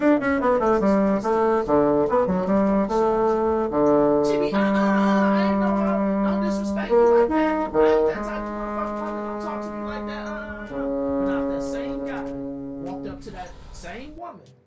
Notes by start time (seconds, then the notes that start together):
0.00 D4
0.20 C#4
0.40 B3
0.59 A3
0.80 G3
1.22 A3
1.66 D3
2.09 B3
2.26 F#3
2.46 G3
2.87 A3
3.70 D3
4.51 G3
6.88 A#3
7.28 D#4
7.72 D#3
8.14 G#3
10.69 C#3